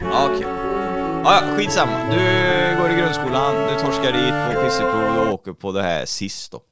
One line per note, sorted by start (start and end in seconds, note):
0.00 0.60 F#3
0.00 0.42 A3
0.00 0.40 C#4
0.00 0.40 F#4
0.40 1.24 C#4
0.40 1.63 F#4
0.40 1.63 A4
0.62 0.82 G3
0.84 1.03 F#3
1.03 1.21 E3
1.21 1.63 D3
1.21 1.63 D4
1.63 1.82 C#3
1.63 2.45 E4
1.63 4.50 A4
1.63 1.85 C#5
1.82 2.03 B2
1.82 2.05 E5
2.04 2.46 A2
2.04 2.46 C#5
2.45 3.29 D3
2.45 3.27 D4
2.45 3.28 F#5
3.28 4.11 A3
3.28 4.10 C#4
3.28 4.10 E5
4.10 4.49 D3
4.10 4.51 D4
4.10 5.32 F5
4.49 5.31 A3
4.49 5.32 C4
4.49 5.32 C5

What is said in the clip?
Ja, okej. Ja, skitsamma. Du går i grundskolan, du torskar dit på pisseprov du åker på det här sist då.